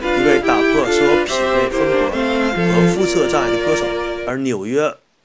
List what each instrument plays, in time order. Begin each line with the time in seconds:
0.00 cello D4, viola F4, violin B4 F5
0.22 violin A4
0.40 cello E4, viola E4, violin G4 G5
0.82 cello D4, viola F4, violin A4 F5
1.06 violin B4
1.27 cello C4, viola G4, violin C5 E5
1.69 cello A#3, viola E4, violin G4 C5
1.90 viola D4
2.11 cello A3, viola C4, violin C5 F5
2.52 cello F3, viola F4, violin A4
2.94 cello A#3, violin A#4 D5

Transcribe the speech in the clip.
一位打破所有品味风格和肤色障碍的歌手。而《纽约